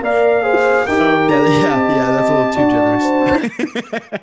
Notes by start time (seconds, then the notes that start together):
0.00 A#3 A#4 D5 F5
0.42 G#4 C5
0.85 D#4 G4 A#4 G5
1.29 D4 A#5
1.70 C4 D#5 A5
2.55 D4 F#4 D5
3.01 C5